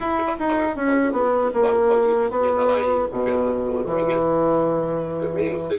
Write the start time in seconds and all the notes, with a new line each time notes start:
0.00 E4
0.39 D#4
0.76 C#4
1.12 B3
1.53 A#3
2.30 B3
3.11 B2
3.85 E3